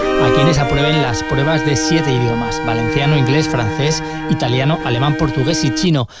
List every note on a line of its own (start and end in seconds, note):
0.00 0.56 C4
0.00 0.54 D#4
0.00 0.53 G4
0.00 0.55 D#5
0.56 1.07 A#3
0.56 1.10 D4
0.56 5.86 A#4
0.56 1.09 F5
1.07 2.14 D#4
1.07 5.86 D#4
1.07 5.86 G5
2.15 4.81 D#3
4.82 5.86 D#4